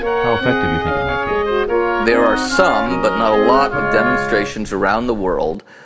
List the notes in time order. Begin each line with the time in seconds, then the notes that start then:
0.00 A#3 A#4 C#5 F#5
0.40 C4 G#4 D#5
0.85 C#4 F5
1.07 C#5
1.26 G#3 D#5
1.45 F#4 C5
1.67 A#3 F4 A#4 C#5
2.06 C4 D#4 G#4 D#5
2.28 F#4
2.47 C#4 F4 F5
2.88 F#3 A#4 D#5
3.30 G#3 C4 G#4
3.53 F#4
3.69 C#3 G#3 F4 C#5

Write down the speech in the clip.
how effective you think it might be. There are some, but not a lot, of demonstrations around the world